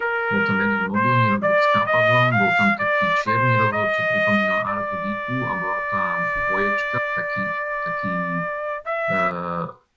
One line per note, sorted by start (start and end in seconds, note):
0.00 0.92 A#4
0.94 1.40 C5
1.42 1.86 D5
1.86 2.31 D#5
2.31 2.78 F5
2.78 3.24 D5
3.26 3.72 C5
3.72 4.65 D#5
4.66 8.85 D5
8.85 9.31 E5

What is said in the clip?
bol tam jeden mobilný robot s chápadlom, bol tam taký čierny robot, čo pripomínal R2D2 a bola tam oječka, taký, taký uh,